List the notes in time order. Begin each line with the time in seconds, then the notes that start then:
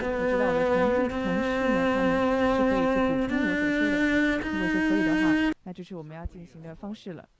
0.00 B3
1.10 C4
3.29 D4
4.42 D#4